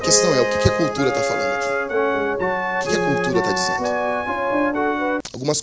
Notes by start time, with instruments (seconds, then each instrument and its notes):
0.00 tuba G#3, trombone G#4, horn C5, trumpet D#5
0.95 tuba C#4, horn C#5, trumpet F5
1.89 tuba A3, trombone C#4, trumpet F#5
2.14 tuba G#3
2.38 tuba F#3, trombone F#4, trumpet A5
2.85 tuba F3, trombone G#4, trumpet G#5
3.32 tuba F#3, trombone F#4, trumpet A5
3.77 tuba B3, horn D5, trumpet G#5
4.26 tuba C#4, trombone F4, horn C#5
4.51 tuba D4
4.73 trombone F#4, horn A4, trumpet F#5
4.98 horn B4